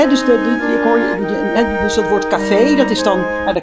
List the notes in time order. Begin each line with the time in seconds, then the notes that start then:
0.00 C4 D#4 C5 G#5
0.59 D4 F4 A#4
1.18 D#4 G5
2.35 G3 A#5
2.94 G#3 C5 G#5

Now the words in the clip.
Dus, de, de- ik hoor je, je- dus dat woord café, dat is dan, nou,